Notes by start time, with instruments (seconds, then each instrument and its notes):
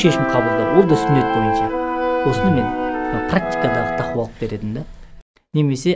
0.00 bassoon C4, clarinet E4, oboe G4, flute E5
0.43 bassoon B3
0.86 bassoon A3, oboe C5, flute F#5
1.28 flute G5
1.68 bassoon B3, oboe B4, flute F#5
2.51 bassoon B2, clarinet D#4
2.92 oboe A4
3.35 bassoon E3, clarinet B3, oboe G#4, flute E5